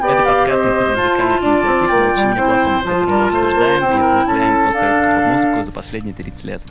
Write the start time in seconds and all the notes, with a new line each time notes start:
0.00 B3 G4 D5 G5
0.25 F5
0.48 C4 C5 D#5
0.93 F4 A5
0.99 F4
1.18 E4
1.41 D4 D5
1.65 C4
1.87 A#3 G5
2.15 G3
2.36 C4 E4 C5
2.82 F3 F4 A5
3.08 G3 A#4
3.31 A3 C5
3.54 A#3
3.80 C4 G5
3.87 E4
4.00 A#4
4.25 C#4 A4 A5
4.72 D4 F5